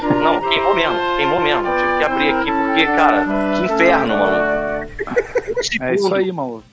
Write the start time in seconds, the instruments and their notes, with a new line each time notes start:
0.00 bassoon D4, clarinet F4, oboe A#4, flute A#5
0.40 bassoon E4, clarinet G4, oboe C5
0.81 bassoon F4, clarinet F4, flute A5
1.63 bassoon B3, oboe D5, flute G5
2.05 bassoon C4, clarinet E4, oboe C5
2.26 oboe A#4
2.44 bassoon C#4, oboe A4, flute A5
2.66 flute G5
2.84 bassoon D4, clarinet D4, flute F#5
3.25 bassoon G3, oboe B4, flute E5
3.66 bassoon A3, clarinet C#4, oboe A4
3.86 oboe G4
4.06 bassoon D3, clarinet A3, oboe F#4, flute D5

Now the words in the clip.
Não, queimou mesmo, queimou mesmo. Tive que abrir aqui porque, cara, que inferno, maluco. É isso aí, mano.